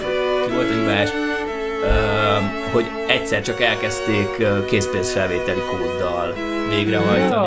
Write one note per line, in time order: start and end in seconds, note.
0.00 0.51 B3
0.00 0.49 F#4
0.00 0.49 B4
0.00 0.48 D5
0.48 0.97 C#4
0.48 0.98 E4
0.48 3.42 A4
0.48 0.97 E5
0.97 1.46 D4
0.97 1.50 D4
0.97 1.46 F#5
1.46 3.43 A3
1.46 3.42 C#4
1.46 3.41 E5
3.41 4.42 A#3
3.41 6.34 F#4
3.41 4.40 C#5
3.41 4.39 F#5
4.40 6.34 B3
4.40 6.84 B4
4.40 6.35 D#5
6.34 6.83 G#3
6.34 7.08 E4
6.34 6.83 E5
6.86 7.32 F#3
6.86 7.32 A4
6.86 7.32 F#5
7.08 7.32 D#4